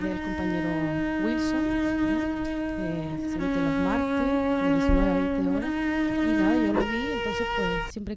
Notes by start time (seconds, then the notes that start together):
0.00 D#4
3.39 C#4
5.61 D#4
6.80 A#4